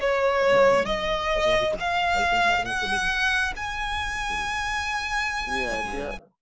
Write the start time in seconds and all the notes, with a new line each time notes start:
0.00 C#5
0.85 D#5
1.79 F5
2.65 F#5
3.56 G#5